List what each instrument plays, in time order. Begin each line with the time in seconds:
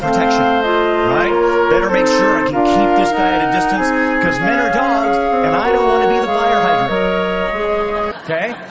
0.00 bassoon A3, clarinet C4, oboe C5, flute F5
0.61 clarinet F4, flute D#5
1.27 bassoon A#3, oboe A#4, flute C#5
1.87 bassoon C4, clarinet D#4, oboe A4, flute C5
2.51 bassoon D4, clarinet F4, oboe A#4, flute F5
3.10 bassoon D#4, clarinet D#4, flute F#5
3.75 bassoon C4, oboe G#4, flute G#5
4.38 bassoon C#4, clarinet C#4, flute F5
5.00 clarinet G#4, oboe C#5
5.30 bassoon C4
5.61 bassoon A#3, clarinet F#4, flute F#5
6.24 bassoon G#3, clarinet G#4, flute F5
6.87 bassoon F#3, clarinet A#4, flute D#5
7.51 bassoon G#3, clarinet G#4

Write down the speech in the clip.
protection. Right? Better make sure I can keep this guy at a distance because men are dogs and I don't want to be the fire hydrant. Okay?